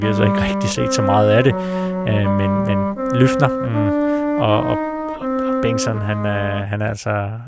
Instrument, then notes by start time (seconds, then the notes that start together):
bassoon
0.00 G3
0.75 C4
1.48 F#3
2.22 G3
2.95 C4
3.72 D4
4.46 D#4
5.19 C4
5.91 G#3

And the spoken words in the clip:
Vi har så ikke rigtig set så meget af det. Øh, men, men Løfner mm, og, og, og Bengtsson, han er, han er altså